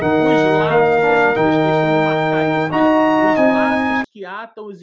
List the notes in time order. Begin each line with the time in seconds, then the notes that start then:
0.00 D#3 D#4 A#4 F#5
0.67 A#3 F5
1.01 D4
1.34 D#3 D#4 G5
2.71 D#4 F#4 D#5 A#5
3.36 C4 D#4 G#5